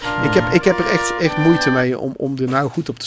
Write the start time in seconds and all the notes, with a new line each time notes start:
0.00 A#3 D4 F4 A#4
0.60 F4 A#4 D5
1.19 B3 D4 D5 G5